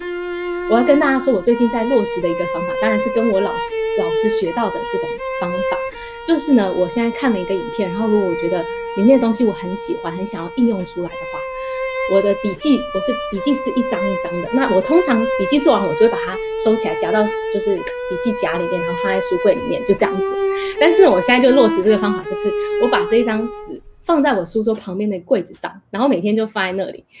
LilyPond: \new Staff \with { instrumentName = "violin" } { \time 4/4 \tempo 4 = 81 f'2 ais'4 c''4~ | c''8 ais'8 a'4 ais'4 c''4 | ais'1~ | ais'2. c''4~ |
c''4 d''4 c''4. ais'8 | c''4 ais'4 a'2 | b'2. g'4 | a'8 b'8 e'8 fis'8 gis'2 | }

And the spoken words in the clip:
我要跟大家说，我最近在落实的一个方法，当然是跟我老师老师学到的这种方法，就是呢，我现在看了一个影片，然后如果我觉得里面的东西我很喜欢，很想要应用出来的话，我的笔记我是笔记是一张一张的，那我通常笔记做完，我就会把它收起来，夹到就是笔记夹里面，然后放在书柜里面，就这样子。但是呢，我现在就落实这个方法，就是我把这一张纸。放在我书桌旁边的柜子上，然后每天就放在那里。